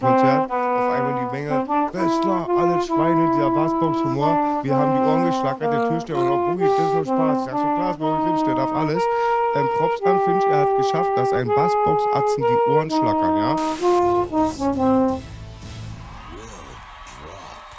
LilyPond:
\new Staff \with { instrumentName = "saxophone" } { \time 4/4 \tempo 4 = 126 c'4 b2 c'8 d'8 | e'4 f'4 e'2~ | e'8. d'4 c'2 ais16~ | ais8. f'4 g'4 c'4 d'16~ |
d'8. dis'2 ais'4~ ais'16~ | ais'4 g'2. | gis'2 ais'4 dis'4~ | dis'4 f'4 dis'8 cis'8 c'4 | }